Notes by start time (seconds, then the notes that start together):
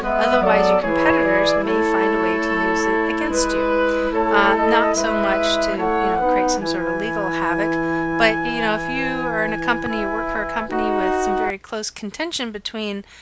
0.00 G#3 B3 B4 E5
0.40 F#3 A4 D5
0.81 E3 E4 G#4 C#5
1.22 D5
1.63 A3 A4 C#5
3.28 G#3 B4
4.11 A3 A4 C#5
4.56 D#5
4.94 G#3 B4 E5
5.76 A3 C#5 F#5
6.18 B3 D#4 B4
6.58 E3 E4 G#5
9.87 E4
10.69 D#4 F#4 F#5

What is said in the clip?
Otherwise, your competitors may find a way to use it against you. Uh, not so much to you know create some sort of legal havoc, but you know if you are in a company, you work for a company with some very close contention between